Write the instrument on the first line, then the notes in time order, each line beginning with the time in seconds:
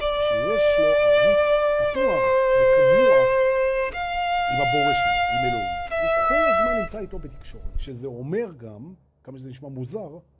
violin
0.00 D5
1.94 C5
3.93 F5
5.90 E5